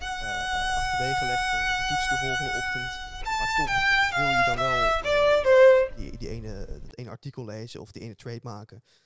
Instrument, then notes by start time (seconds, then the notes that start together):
violin
0.00 F#5
3.25 A5
3.67 G5
4.11 F5
4.57 E5
5.04 D5
5.44 C5